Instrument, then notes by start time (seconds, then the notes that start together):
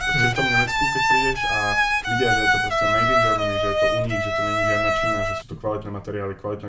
violin
0.00 F#5
0.35 G5
0.67 A5
1.35 G#5
2.04 F#5
2.70 E5
3.37 D#5
4.09 E5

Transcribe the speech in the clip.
Proste mm. v tom Nemecku, keď prídeš a vidia, že je to proste made in Germany, že je to u nich, že to není žiadna Čína, že sú to kvalitné materiály, kvalitná